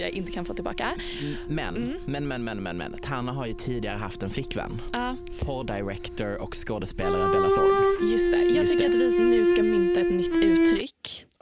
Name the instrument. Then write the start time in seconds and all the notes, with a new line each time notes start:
viola
0.00 F4
7.02 G4
7.98 F4
10.31 E4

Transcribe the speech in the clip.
jag inte kan få tillbaka. Men, Mm. men, men, men, men, men. Tana har ju tidigare haft en flickvän. Ja, Porrdirector och skådespelare Bella Thorne. just det. Jag Just tycker det. att vi nu ska mynta ett nytt uttryck